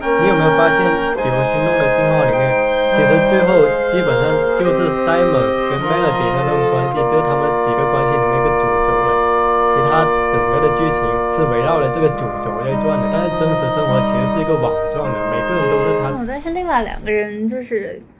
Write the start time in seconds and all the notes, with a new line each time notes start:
0.00 A#3 C#4 A#4 G5
1.15 G#3 D#4 C5 G#5
2.32 G5
2.90 G3
3.46 G#3 G#4 F5
4.04 A#3
4.63 C4 G4 D#5
5.77 F3 F4 A#4
6.37 A4
6.91 A#3 A#4 D5
12.12 G#3
12.67 G3 D#4 D#5
13.27 F3
13.87 G3
14.44 D#3
15.02 G#3 C5
15.58 G#4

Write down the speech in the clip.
你有没有发现，比如《心动的信号》里面，其实最后基本上就是 Simon 跟 Melody 那段关系，就是他们几个关系里面一个主轴了。其他整个的剧情是围绕着这个主轴在转的，但是真实生活其实是一个网状的，每个人都是他。哦，但是另外两个人就是